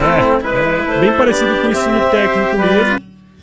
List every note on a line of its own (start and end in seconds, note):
0.00 0.41 A3
0.00 0.40 C4
0.00 0.40 E4
0.00 0.42 A4
0.40 0.86 G#3
0.40 1.26 E4
0.40 1.06 B4
0.40 0.87 B4
0.86 1.29 A3
0.86 1.29 C5
1.06 1.27 A4
1.27 1.72 B3
1.27 1.71 D4
1.27 2.13 G4
1.27 1.72 D5
1.73 2.56 C4
1.73 2.16 C4
1.73 2.58 E5
2.13 2.78 G4
2.13 2.56 C5
2.56 2.98 G3
2.56 2.98 B4
2.56 2.98 D5
2.78 2.98 F4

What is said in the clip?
É, é bem parecido com o ensino técnico mesmo.